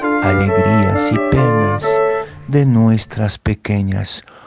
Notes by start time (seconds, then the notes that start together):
0.00 D4 F4 A4 F5
0.23 G4 B4
0.45 A3 A4 C#5 E5
0.91 D4 D5 F5
1.12 G4 C#5 E5
1.35 D3 F4 A4 D5
1.81 A3 A4 C#5 E5